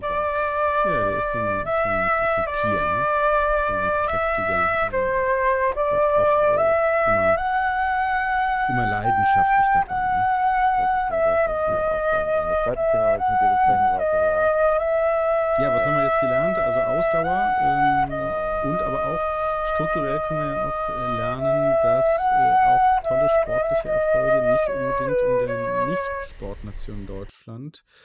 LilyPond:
\new Staff \with { instrumentName = "flute" } { \time 4/4 \tempo 4 = 73 d''2 e''4 d''4~ | d''4 e''4 c''4 d''4 | e''4 fis''2 g''4 | fis''4. e''8 dis''4. e''8 |
fis''4 dis''4 e''2~ | e''4 fis''4 dis''2~ | dis''2 e''4 fis''4 | e''8 dis''16 e''16 dis''4 cis''8 b'8 cis''4 | }